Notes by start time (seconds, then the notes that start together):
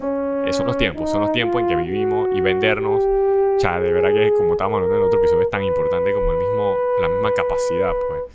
0.00 C#4
0.94 D#4
1.38 F4
1.85 F#4
2.76 G4
3.68 G#4
4.62 A#4
5.52 B4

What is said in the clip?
eh, son los tiempos, son los tiempos en que vivimos y vendernos. O sea, de verdad que como estábamos hablando en el otro episodio, es tan importante como el mismo, la misma capacidad, pues.